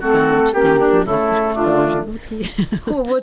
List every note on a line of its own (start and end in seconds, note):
0.00 0.53 A3
0.00 0.52 C4
0.00 0.52 F#4
0.00 0.53 A4
0.53 1.03 A#3
0.53 0.78 C#4
0.53 1.04 G4
0.53 0.79 G4
0.78 1.04 D4
0.78 1.05 D4
1.03 1.55 C#3
1.03 2.09 A3
1.03 1.54 E4
1.03 1.55 A4
1.54 2.06 D3
1.54 2.05 D4
1.54 2.06 F4